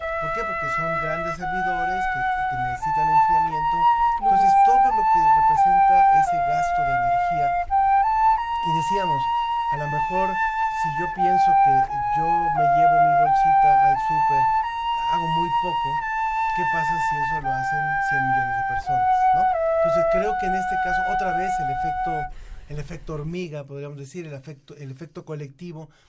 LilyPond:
\new Staff \with { instrumentName = "flute" } { \time 4/4 \tempo 4 = 86 e''2 fis''2 | a''4 ais''4 g''4 a''4 | g''4 f''2 g''8 a''8 | ais''2 a''2 |
g''4 gis''4 f''4 g''4 | a''4 ais''2 a''4~ | a''4 g''2 fis''4 | e''4 fis''2. | }